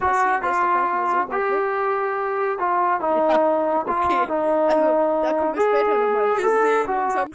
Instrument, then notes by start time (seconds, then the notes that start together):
trombone
0.00 F#4
0.42 F4
1.31 G4
2.58 F4
3.00 D#4
3.87 F4
4.28 D#4
5.56 G#4
6.42 A4
6.87 F#4